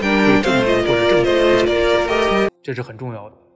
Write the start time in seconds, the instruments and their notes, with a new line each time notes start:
0.00 cello G3, viola D4, violin A#4 G5
0.41 cello A3, viola C4, violin C5 F5
0.65 viola F4, violin D#5
0.83 cello A#3, violin A#4 D5
1.23 cello A3, violin C5 D#5
1.66 cello A#3, violin A#4 D5
2.07 cello A3, viola G4, violin D#5
2.29 cello G3